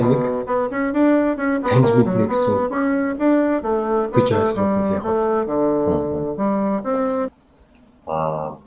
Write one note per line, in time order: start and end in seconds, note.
0.00 0.44 B2
0.46 0.69 B3
0.70 0.93 C#4
0.93 1.37 D4
1.37 1.59 C#4
1.62 1.81 B3
1.81 2.04 A#3
2.05 2.27 F#3
2.27 2.69 B3
2.69 3.15 C#4
3.18 3.62 D4
3.62 4.08 A3
4.12 4.30 B3
4.30 4.52 A3
4.55 5.00 G3
5.02 5.45 A3
5.45 6.36 D3
6.36 6.82 G3
6.83 7.28 C4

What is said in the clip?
юмыг таньж мэднэ гэсэн үг гэж ойлгол яг бол. Аа